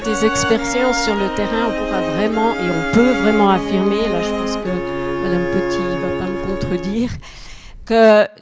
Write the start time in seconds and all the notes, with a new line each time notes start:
0.00 A#3 C#4 C#5 F#5
0.58 A#4 F5
1.17 C4 D#4 D#5
1.74 G#4
2.32 C#4 F5
2.92 C#4
3.48 G#3 D#5
4.03 C4
4.64 C#3 F4 C#5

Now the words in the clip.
des expériences sur le terrain, on pourra vraiment et on peut vraiment affirmer, là je pense que Madame Petit ne va pas me contredire, que